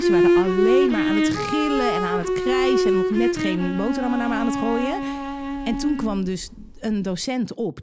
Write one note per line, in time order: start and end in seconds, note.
0.00 0.44 F4
0.44 0.89 F#4
0.90 1.34 D#4
1.34 2.22 G#4
2.23 3.12 F#4
3.14 3.35 F4
3.35 3.57 D#4
3.57 6.24 C#4